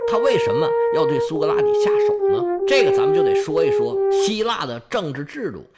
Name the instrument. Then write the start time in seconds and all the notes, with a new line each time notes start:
horn
0.00 A#4
1.31 G#4
2.19 G4
2.36 F4
2.58 G4
3.46 G#4
3.89 G4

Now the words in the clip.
他为什么要对苏格拉底下手呢？这个咱们就得说一说希腊的政治制度。